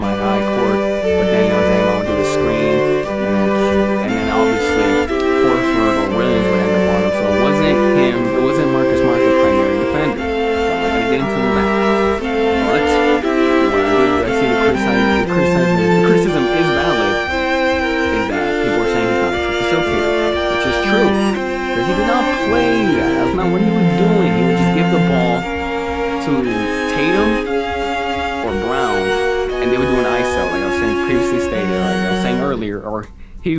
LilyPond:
<<
  \new Staff \with { instrumentName = "violin" } { \time 4/4 \tempo 4 = 59 d''1 | f''4 e''4 d''2 | c''2 f''4 e''4 | f''4 e''4 f''8 g''8 a''4 |
g''2 f''2 | g''8. ais''16 g''2 f''4~ | f''2 gis''4 f''4 | fis''4 gis''2 fis''4 | }
  \new Staff \with { instrumentName = "violin" } { \time 4/4 b'4 a'8 b'8 c''4 b'4 | a'4 g'8 c''4. b'4 | g'2 a'4 ais'4 | a'4 g'4 a'8 ais'8 c''8 a'8 |
d''4 c''8 ais'8 a'4 d''4~ | d''4 c''4. ais'8 a'4~ | a'4 ais'4 gis'2 | ais'4 dis''4 cis''2 | }
  \new Staff \with { instrumentName = "viola" } { \time 4/4 g'4 a'4 g'8 fis'8 g'4 | c'8 d'8 e'4 a'4 g'8 f'8 | e'2 c'4 g'4 | c'8 d'8 e'8 d'8 c'4 f'4~ |
f'4 e'4 f'2~ | f'4. d'8 e'4 c'4~ | c'4 cis'4 dis'4 cis'4 | fis'2 f'4 ais'4 | }
  \new Staff \with { instrumentName = "cello" } { \time 4/4 g4 fis4 d4 g4 | a8 b8 c'4 fis4 g4 | c4 c'8 ais8 a4 g4 | a8 b8 c'8 ais8 a8 g8 f4 |
ais4 c'4 d'8 c'8 ais8 a8 | ais8 g8 c'4 c4 f4~ | f4 ais4 c'4 cis'4 | ais4 b4 cis'4 fis4 | }
>>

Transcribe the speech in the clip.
like high court. But then you know Draymond would do the screen, and then and then obviously Horford or Williams would end up on him. So it wasn't him. It wasn't Marcus Smart the primary defender. So I'm not gonna get into that. But what I do, I see the criticize the criticism. The criticism is valid. Is that people are saying he's not a true facilitator, which is true because he did not play that. That's not what he was doing. He would just give the ball to Tatum or Brown, and they would do an ISO, like I was saying previously stated, like I was saying earlier, or he